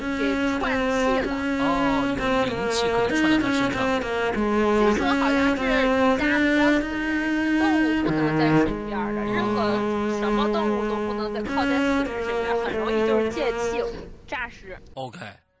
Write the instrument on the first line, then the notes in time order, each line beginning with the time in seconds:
cello
0.00 C#4
0.60 C4
1.24 C#4
2.18 C4
2.47 A#3
3.10 D#4
3.41 C#4
3.73 C4
4.02 A#3
4.35 G#3
4.98 C#4
5.57 C4
6.19 D4
6.81 D#4
8.07 D#3
8.67 G#3
11.48 C#4
12.05 A#3
12.72 A3
13.31 A#3